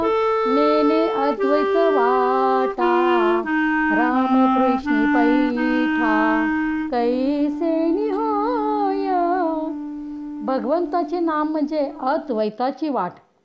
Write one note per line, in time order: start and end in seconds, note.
0.01 1.37 A4
1.37 2.75 G4
2.78 3.43 F4
3.43 4.11 D#4
4.11 4.80 C4
4.83 5.52 D4
5.54 6.89 D#4
6.89 12.40 D4